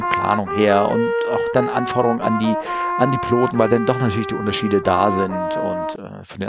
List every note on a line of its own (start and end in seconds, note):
0.00 0.41 F4
0.46 0.68 G4
0.68 0.89 G#4
0.89 1.54 A#4
1.54 1.74 G#4
1.74 2.19 F#4
2.21 2.43 F4
2.43 2.65 D#4
2.65 3.53 F4
3.54 4.84 G4
4.84 5.28 F4
5.30 5.96 D#4